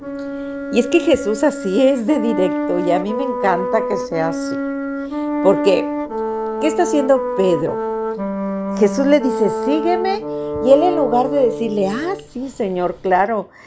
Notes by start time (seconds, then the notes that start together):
0.00 C#4
2.06 D4
3.06 B3
4.09 C#4
5.09 D4
6.08 A3
7.12 B3
7.65 A3
8.16 G3
9.18 A3
10.19 D3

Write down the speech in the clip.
Y es que Jesús así es de directo y a mí me encanta que sea así. Porque, ¿qué está haciendo Pedro? Jesús le dice, sígueme y él en lugar de decirle, ah, sí, Señor, claro,